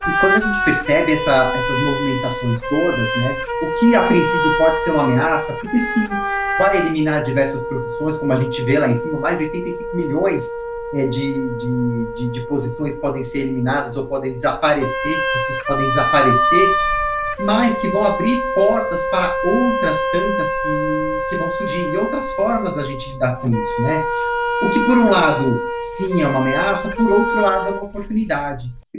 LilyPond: \new Staff \with { instrumentName = "oboe" } { \time 4/4 \tempo 4 = 69 g'8 fis'8 b'2 c''4 | ais'2~ ais'8 gis'8 g'4 | ais'1~ | ais'1~ |
ais'4 c''4 d''2 | c''1~ | c''2. ais'4~ | ais'2 c''4 ais'4 | }